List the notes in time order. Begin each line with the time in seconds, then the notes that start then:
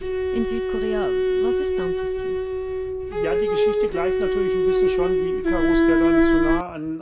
0.01 F#4
3.11 G#4
3.92 F#4
5.44 E4